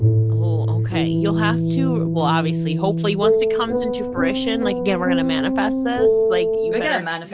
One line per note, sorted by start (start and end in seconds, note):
0.00 0.91 A2
0.91 3.20 E3
3.20 3.66 A3
3.69 4.15 B3
4.16 4.59 C4
4.59 5.03 B3
5.03 5.96 C4
5.96 6.89 A3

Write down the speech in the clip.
Oh, okay. You'll have to, well, obviously, hopefully, once it comes into fruition, like again, we're gonna manifest this. Like you we're better, gonna manifest.